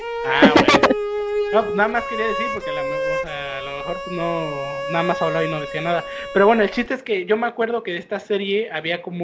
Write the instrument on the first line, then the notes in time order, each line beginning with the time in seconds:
violin
0.00 A#4
0.66 G#4
1.94 C#5
2.60 C5
3.26 C#5